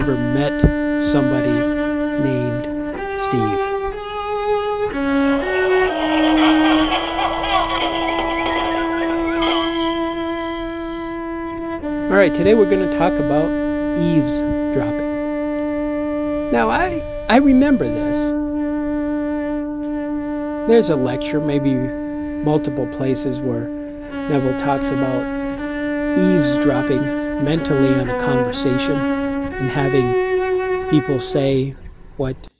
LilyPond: \new Staff \with { instrumentName = "cello" } { \time 4/4 \tempo 4 = 61 d'2. g'4 | gis'4 cis'8 fis'8 dis'4 e'4~ | e'1 | d'1~ |
d'1~ | d'1~ | d'8 cis'4. d'2 | cis'8 b8 cis'4 fis'2 | }